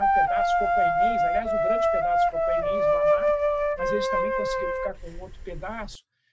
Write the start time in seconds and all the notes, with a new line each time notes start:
0.00 G5
0.26 F5
1.43 E5
2.01 F5
2.32 E5
2.61 D5
3.77 C5